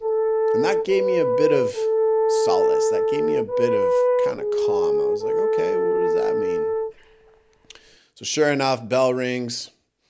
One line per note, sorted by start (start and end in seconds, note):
0.00 0.87 A4
0.87 1.74 B4
1.74 3.47 A4
3.47 4.34 B4
4.37 5.20 G#4
5.20 6.94 A4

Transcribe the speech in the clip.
And that gave me a bit of solace. That gave me a bit of kind of calm. I was like, okay, what does that mean? So, sure enough, bell rings.